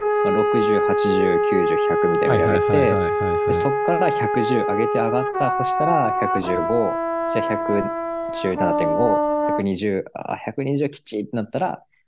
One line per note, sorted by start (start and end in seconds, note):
0.00 5.33 G#4
5.33 6.40 F#4
6.45 8.55 E4
8.55 9.62 D4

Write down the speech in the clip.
まあ、60、80、90、100みたいなはいはいはいのやれて、そっから110上げて上がった、そしたら115、じゃあ117.5、120、あ、120きちってなったら、